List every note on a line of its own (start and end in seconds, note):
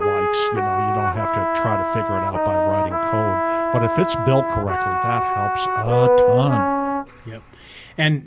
0.00 0.56 G#4
0.56 1.15 F#4
1.15 2.33 E4
2.34 2.90 D#4
2.90 4.67 E4
4.68 5.86 F#4
5.88 6.47 B3
6.47 7.05 C#4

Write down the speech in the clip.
likes. You know, you don't have to try to figure it out by writing code. But if it's built correctly, that helps a ton. Yep. And